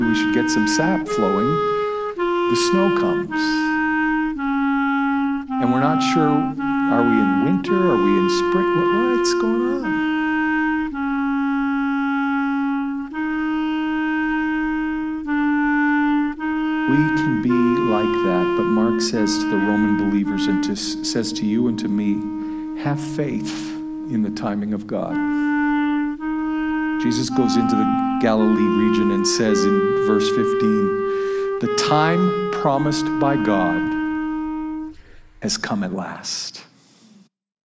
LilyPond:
\new Staff \with { instrumentName = "clarinet" } { \time 4/4 \tempo 4 = 55 dis'4 gis'4 f'4 dis'4 | cis'4 c'4 cis'4 f'4~ | f'4 dis'4 cis'2 | dis'2 d'4 dis'4 |
f'4. dis'4 d'8 dis'4~ | dis'2. d'4 | dis'4 c'4 f'4 g'4~ | g'4 gis'4 dis'2 | }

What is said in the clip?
we should get some sap flowing, the snow comes. And we're not sure are we in winter? Are we in spring? What, what's going on? We can be like that, but Mark says to the Roman believers and to, says to you and to me, have faith in the timing of God. Jesus goes into the Galilee region and says in verse 15, The time promised by God has come at last.